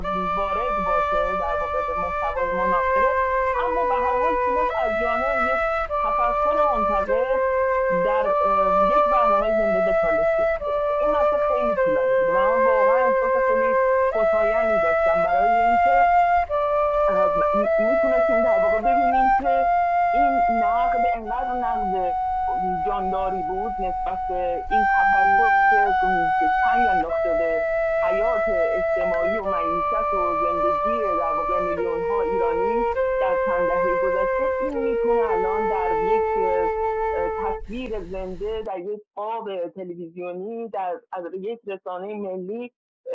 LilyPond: \new Staff \with { instrumentName = "flute" } { \time 4/4 \tempo 4 = 51 d''2 c''4 b'4 | e''4 d''4 c''4 d''4 | e''4 d''4 c''2 | e''4 f''4 d''4 e''4 |
f''16 g''16 f''4. fis''2~ | fis''4 g''4 fis''4 e''4~ | e''4 d''2 ais'4 | c''4. ais'8 a'2 | }